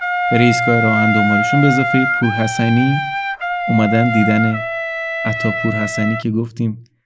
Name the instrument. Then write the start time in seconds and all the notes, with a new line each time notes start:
trumpet
0.00 F5
2.22 G5
3.40 F5
4.52 E5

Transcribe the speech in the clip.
به ایستگاه دنبالشون به اضافه پور حسنی اومدن دیدن عطا پور حسنی که گفتیم